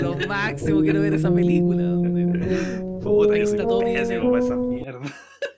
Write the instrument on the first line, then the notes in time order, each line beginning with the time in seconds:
tuba
0.00 C#3
0.64 D#3
1.23 F3
2.43 F#3
3.04 G#3
3.61 A#3
4.21 B3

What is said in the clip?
lo máximo. Quiero ver esa película. Donde... Puta, Ahí yo soy está todo mi pésimo para esa mierda.